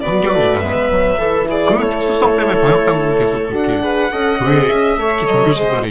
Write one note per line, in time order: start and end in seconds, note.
0.00 0.31 B3
0.00 0.61 F#4
0.00 1.17 B4
0.00 0.58 D5
0.32 0.61 A3
0.58 0.90 G#3
0.58 1.20 B3
0.58 1.46 E5
0.90 1.18 F#3
1.17 1.76 E3
1.17 3.50 E4
1.17 1.47 A4
1.48 1.77 G#4
1.48 1.79 D5
1.77 3.51 A3
1.77 3.81 A4
1.77 3.54 C#5
3.50 4.10 D4
3.50 3.79 F#4
3.50 4.68 F#5
3.81 4.10 G#4
3.81 4.11 B4
4.10 4.42 C#4
4.10 4.39 A4
4.10 4.99 D#5
4.41 4.68 C4
4.41 4.99 G#4
4.68 4.96 C#4
4.68 5.26 E5
4.96 5.25 A3
4.96 5.57 A4
4.96 5.56 C#5
5.26 5.54 F#3
5.26 5.84 D#5
5.54 5.83 G#3
5.54 5.70 G#4
5.54 5.85 C5
5.70 5.84 F#4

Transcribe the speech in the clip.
환경이잖아요. 그 특수성 때문에 방역 당국이 계속 그렇게 교회 특히 종교 시설에